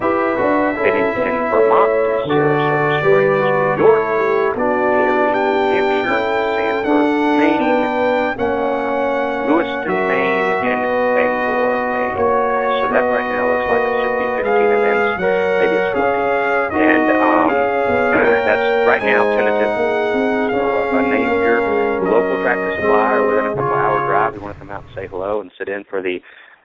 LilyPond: <<
  \new Staff \with { instrumentName = "trumpet" } { \time 4/4 \tempo 4 = 79 e''2. d''4~ | d''4 cis''4 d''4 g''4~ | g''4 fis''4 g''4 fis''4~ | fis''4 e''4 dis''2 |
cis''4 dis''2 f''4 | fis''4 f''4 dis''4 f''4 | g''4 gis''8 fis''4. f''4~ | f''4 dis''2 cis''4 | }
  \new Staff \with { instrumentName = "horn" } { \time 4/4 b'4 a'8 b'8 cis''4 a'4 | b'4 a'8 g'8 fis'4 g'4 | a'2 b'4 cis''4~ | cis''4 ais'4 b'2 |
cis''4 b'2. | cis''2 ais'8 c''8 cis''4~ | cis''4 c''4 gis'2 | ais'2 gis'2 | }
  \new Staff \with { instrumentName = "trombone" } { \time 4/4 g'8 fis'8 e'2 fis'4 | g'8 fis'8 e'4 d'2 | e'4 d'2 cis'4~ | cis'4 fis'2.~ |
fis'2. gis'4 | ais'4 gis'4 fis'4 gis'4 | ais'4 dis'2 cis'4~ | cis'2 c'4 f'4 | }
  \new Staff \with { instrumentName = "tuba" } { \time 4/4 e'8 d'8 cis'8 b8 a4 d4 | g4 a4 b2 | cis'4 d'4 b4 ais4~ | ais4 fis4 b2 |
ais4 b4 ais4 gis4 | fis4 cis'4 dis'4 cis'8 b8 | ais4 gis4 ais8 c'8 cis'8 c'8 | ais8 gis8 fis4 gis4 cis4 | }
>>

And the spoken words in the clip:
Bennington, Vermont, Saratoga Springs, New York, Gary, New Hampshire, Sanford, Maine, um, Lewiston, Maine, and Bangor, Maine. So that right now looks like that should be 15 events. Maybe it's 14. And um, that's right now tentative. So uh, if I named your local tractor supply or within a couple of hour drive, you want to come out and say hello and sit in for the